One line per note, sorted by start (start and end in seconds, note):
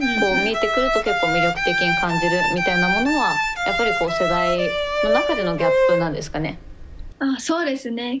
0.00 0.50 G5
0.54 1.04 E5
1.05 1.55 F5
1.55 2.06 G5
2.09 2.56 A5
2.56 3.05 G5
3.05 3.55 A5
3.55 4.06 F5
4.07 4.57 E5
4.57 5.58 D5
5.58 6.08 C5